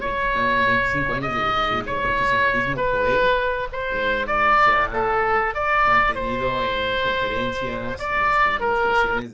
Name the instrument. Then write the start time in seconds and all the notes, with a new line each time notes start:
oboe
0.00 C#5
1.21 D#5
1.86 C#5
2.76 B4
3.72 C5
4.26 D5
4.93 A4
5.54 D5
6.14 C5
7.98 D5
8.60 A#4